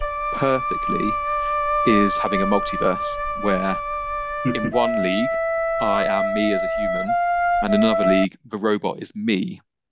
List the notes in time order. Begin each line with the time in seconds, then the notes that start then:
0.00 D5
4.71 E5
7.06 F5
7.66 E5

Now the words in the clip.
perfectly is having a multiverse where in one league I am me as a human, and in another league the robot is me